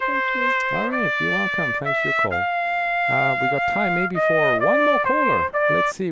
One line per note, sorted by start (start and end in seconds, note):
0.00 0.91 C5
0.91 1.83 D5
1.84 2.30 E5
2.30 4.13 F5
4.14 4.60 D#5
4.60 5.04 D5
5.04 5.50 C5
5.53 5.92 D5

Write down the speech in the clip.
thank you. All right, you're welcome. Thanks for your call. Uh, we got time maybe for one more caller. Let's see.